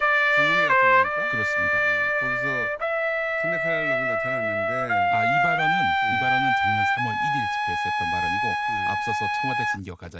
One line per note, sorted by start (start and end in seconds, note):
0.00 0.68 D5
0.68 1.03 C5
1.04 2.78 D5
2.80 4.88 E5
4.88 5.58 F5
5.58 6.96 G5
6.96 9.75 G#5